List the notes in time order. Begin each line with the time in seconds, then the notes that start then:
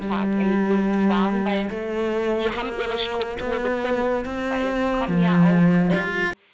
0.00 G3
1.70 A3
2.52 A#3
3.40 B3
4.24 C4
5.07 F3
5.94 F4